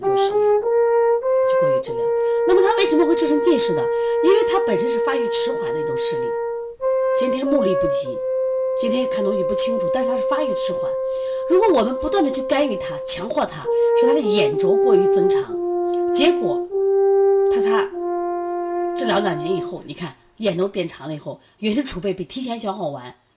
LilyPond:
\new Staff \with { instrumentName = "horn" } { \time 4/4 \tempo 4 = 97 g'8 gis'8 ais'4 c''4 ais'4~ | ais'1~ | ais'2. c''4 | cis''4 c''2.~ |
c''1~ | c''2 ais'4 gis'8 g'8~ | g'4 f'2 g'4~ | g'4 f'2. | }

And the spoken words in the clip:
弱视眼，就过于治疗。那么他为什么会造成近视的？因为他本身是发育迟缓的一种视力，先天目力不及。今天看东西不清楚，但是他是发育迟缓。如果我们不断的去干预他、强化他，使他的眼轴过于增长，结果他他治疗两年以后，你看眼轴变长了以后，远视储备被提前消耗完，